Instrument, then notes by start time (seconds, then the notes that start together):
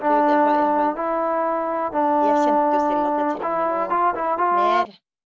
trombone
0.00 D4
0.96 E4
1.92 D4
3.42 E4
3.89 F4
4.14 E4
4.37 F4